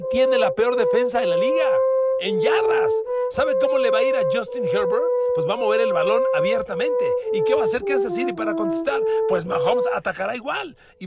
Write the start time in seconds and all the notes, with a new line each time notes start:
0.00 C5
0.57 B4
1.12 C5
2.23 A4
3.05 B4
3.34 C5
4.46 B4
5.55 C5
6.67 B4
7.22 A4
7.80 G4
8.07 F4
8.34 E4
8.87 A4
9.45 B4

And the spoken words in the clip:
tiene la peor defensa de la liga en yardas. ¿Sabe cómo le va a ir a Justin Herbert? Pues va a mover el balón abiertamente. ¿Y qué va a hacer Kansas City para contestar? Pues Mahomes atacará igual y